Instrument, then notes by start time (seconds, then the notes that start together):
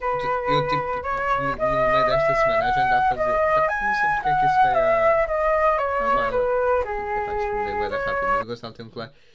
flute
0.00 B4
1.03 C#5
1.58 D#5
2.10 E5
2.61 F#5
3.16 D#5
3.68 G#5
4.22 F#5
4.74 E5
5.27 D#5
5.78 C#5
6.30 B4
6.84 G#4
7.90 C#5